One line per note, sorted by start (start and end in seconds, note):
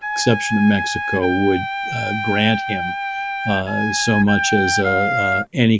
0.00 1.21 G#5
1.21 3.63 G5
3.64 4.25 G#5
4.26 4.84 G5
4.84 5.44 F5